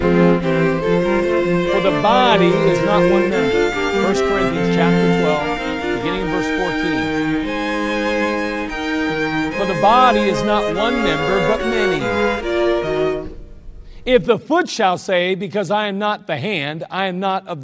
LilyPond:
<<
  \new Staff \with { instrumentName = "violin" } { \time 4/4 \tempo 4 = 145 f'4 c''2. | d''2 c''2 | f''2 e''4 f''4~ | f''2. g''4~ |
g''2 gis''2~ | gis''4 g''2 gis''4~ | gis''4 dis''4 f''2 | fis''4 f''4 d''4 dis''4 | }
  \new Staff \with { instrumentName = "violin" } { \time 4/4 c'4 g'4 a'8 ais'8 c''4~ | c''4 ais'2. | a'4 g'2 a'4~ | a'4 ais'2.~ |
ais'2 c''2~ | c''4 ais'2 c''4~ | c''2 cis''2~ | cis''4 b'4 ais'2 | }
  \new Staff \with { instrumentName = "viola" } { \time 4/4 gis4 c'4 f'2~ | f'8 d'8 g'4. f'16 e'16 f'4 | c'8 f'8 d'8 ais8 c'2~ | c'4 d'8 dis'8 f'8 d'8 dis'4~ |
dis'1~ | dis'1~ | dis'4 gis'2. | fis'4 gis'4 f'4 fis'4 | }
  \new Staff \with { instrumentName = "cello" } { \time 4/4 f4 e4 f8 g8 a8 f8 | ais8 a8 g8 f8 e4 f8 g8 | a8 d'8 ais8 g8 c'8 c8 f4~ | f4 ais8 c'8 d'8 ais8 dis'4~ |
dis'4 dis4 gis2~ | gis4 dis'4 dis4 gis4~ | gis2 cis'4 b4 | ais4 gis4 ais4 dis4 | }
>>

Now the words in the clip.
For the body is not one member. 1 Corinthians chapter 12, beginning in verse 14. For the body is not one member, but many. If the foot shall say, Because I am not the hand, I am not of